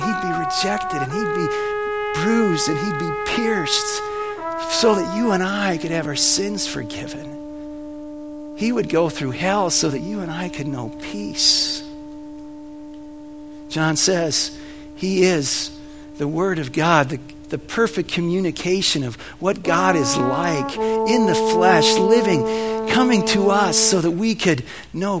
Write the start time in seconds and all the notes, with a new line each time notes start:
0.00 F#4
1.10 G#4
4.37 E4
5.42 D4
19.65 C#4
20.74 A3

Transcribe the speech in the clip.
he'd be rejected, and he'd be bruised, and he'd be pierced so that you and I could have our sins forgiven. He would go through hell so that you and I could know peace. John says, He is the Word of God, the the perfect communication of what God is like in the flesh, living, coming to us so that we could know